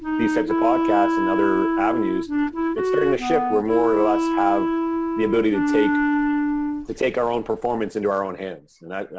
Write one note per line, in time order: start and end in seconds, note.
0.00 0.45 D#4
0.45 2.26 E4
2.26 2.49 D4
2.53 2.74 E4
2.74 3.16 F#4
3.16 3.62 B3
3.65 5.48 E4
5.48 6.86 D4